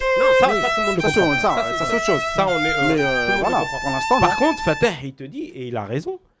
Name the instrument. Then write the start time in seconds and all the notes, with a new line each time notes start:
violin
0.00 C5
0.48 E5
0.99 G5
1.49 E5
2.47 F5
2.97 G5
3.43 A5